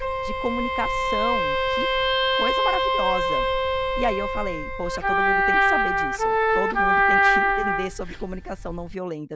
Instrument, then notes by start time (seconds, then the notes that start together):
oboe
0.00 C5
5.01 G4
6.18 A4
6.74 G4